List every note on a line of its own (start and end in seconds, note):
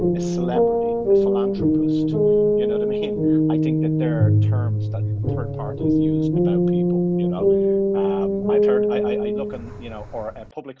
0.00 0.53 F3
0.54 1.04 A#3
1.04 1.57 G3
1.59 2.12 D#3
2.12 3.15 G#3
3.15 4.18 D#3
4.18 5.23 G#2
5.26 5.78 C#3
5.79 6.32 D#3
6.32 7.37 F3
7.39 8.42 G3
8.42 9.47 G#3